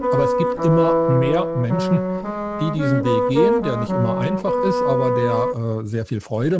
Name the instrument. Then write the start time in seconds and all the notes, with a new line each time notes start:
bassoon
0.00 B3
0.56 E3
1.68 F#3
2.22 G#3
2.76 C#4
3.03 B3
3.34 A#3
3.61 G#3
3.87 F#3
4.44 B3